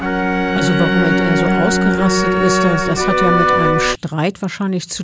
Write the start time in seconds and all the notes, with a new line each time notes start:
0.00 F#3 C#4 A#4 F#5
1.99 F#4 C#5
2.95 B3 B4 D5